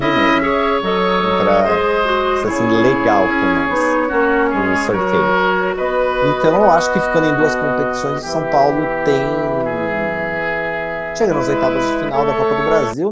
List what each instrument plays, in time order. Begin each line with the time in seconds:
0.00 bassoon C#4, clarinet E4, oboe D#5, flute E5
0.41 clarinet G#4, oboe C#5
0.82 bassoon F#3, clarinet A4, flute D#5
1.64 bassoon G#3, clarinet G#4, oboe C5
2.04 clarinet F#4
2.43 bassoon C#3, clarinet E4, oboe G#4, flute C#5
3.27 bassoon C#4
3.68 bassoon B3, clarinet D#4
4.08 bassoon A#3, clarinet C#4, oboe F#4
4.49 bassoon G#3, oboe G#4
4.92 bassoon F#3, clarinet F#4, oboe A#4
5.77 bassoon B3, oboe B4, flute D#5
6.59 clarinet B3, oboe F#4
7.36 bassoon B2
8.21 bassoon E3, oboe G4, flute E5
9.64 oboe G#4
11.28 bassoon G#3, clarinet E4, oboe B4
12.12 bassoon A3, clarinet A4, oboe C#5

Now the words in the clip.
Mineiro, né? Para ser assim legal com nós o sorteio. Então, eu acho que ficando em duas competições, o São Paulo tem. Chega nas oitavas de final da Copa do Brasil,